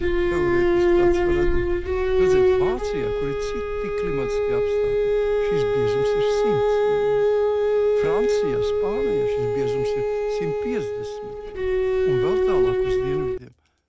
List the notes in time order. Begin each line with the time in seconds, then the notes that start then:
0.00 F4
1.85 F#4
2.77 G#4
11.54 F#4